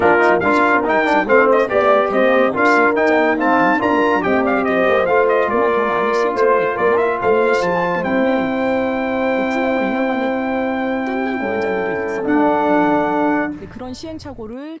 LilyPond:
<<
  \new Staff \with { instrumentName = "trumpet" } { \time 4/4 \tempo 4 = 142 ais'4 f''4 g''4 f''8 dis''8 | d''4 dis''4 f''4 g''4 | a''4 ais''4 g''8 f''8 dis''4 | f''8 dis''8 d''2 c''4 |
d''8 e''8 f''4 a''4 g''4~ | g''1~ | g''1~ | g''4 fis''2. | }
  \new Staff \with { instrumentName = "horn" } { \time 4/4 f'4 ais'2 c''4 | d''4 c''4 ais'2 | f''4 ais'4 dis''8 d''8 c''4~ | c''4 ais'2 c''4 |
ais'4 c''2.~ | c''1~ | c''2. a'4~ | a'1 | }
  \new Staff \with { instrumentName = "trombone" } { \time 4/4 d'8 dis'8 f'4 dis'8 d'8 c'4 | g'2 f'4 dis'4 | c'4 f'4 g'2 | f'1~ |
f'2. e'4~ | e'1~ | e'1~ | e'4 d'2. | }
  \new Staff \with { instrumentName = "tuba" } { \time 4/4 ais4 d'4 dis'4 a4 | b4 c'4 d'4 dis'4~ | dis'4 d'4 c'4. ais8 | a4 ais2 a4 |
ais4 a4 f4 c'4~ | c'1~ | c'2. cis'4~ | cis'4 d'2. | }
>>